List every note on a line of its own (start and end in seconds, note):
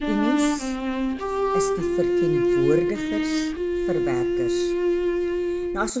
0.00 0.59 D4
0.59 1.18 C4
1.19 1.78 G4
1.80 2.94 F4
2.94 3.53 D#4
3.55 5.90 F4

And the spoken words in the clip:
unies is die verteenwoordigers vir werkers. Nou as